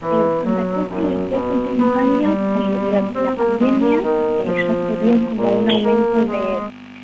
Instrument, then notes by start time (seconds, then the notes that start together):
bassoon
0.01 E3
0.44 F#3
0.90 F#2
1.31 B2
1.78 B3
2.22 G3
3.14 C4
3.36 A#3
3.59 G#3
3.80 A#3
4.02 D#3
4.44 F3
5.36 A#2
5.83 A#3
6.26 G#3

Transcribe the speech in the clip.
Santa Cruz en los dos últimos años, eh, durante la pandemia, eh, ya se vio como un aumento de,